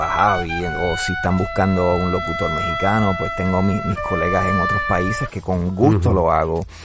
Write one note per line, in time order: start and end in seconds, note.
0.00 0.27 E5
0.27 0.43 F#5
0.48 0.62 G5
0.62 1.28 F#5
1.29 3.95 E5
3.95 5.28 D5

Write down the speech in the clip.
a Javi o si están buscando un locutor mexicano pues tengo mi- mis colegas en otros países que con gusto lo hago.